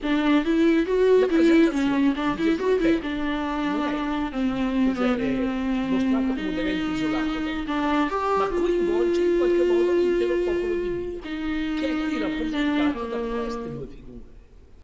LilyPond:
\new Staff \with { instrumentName = "viola" } { \time 4/4 \tempo 4 = 139 d'4 e'4 fis'4 e'4 | cis'4 d'8 e'8 fis'8 e'8 d'4~ | d'2 c'4. b8 | c'2~ c'8. dis'4~ dis'16~ |
dis'4.~ dis'16 d'4 g'4 f'16~ | f'1~ | f'2 dis'2~ | dis'4 d'4 ais2 | }